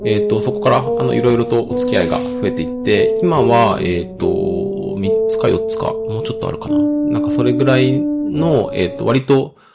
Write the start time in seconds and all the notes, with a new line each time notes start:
0.00 G#3
0.83 A#3
1.69 B3
2.93 A3
3.35 G3
3.77 F#3
4.20 G3
5.02 A3
6.66 D4
8.36 C#4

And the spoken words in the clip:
えっ、と、そこから、あの、いろいろとお付き合いが増えていって、今は、えっ、と、3つか4つか、もうちょっとあるかな。なんかそれぐらいの、えっ、と、割と、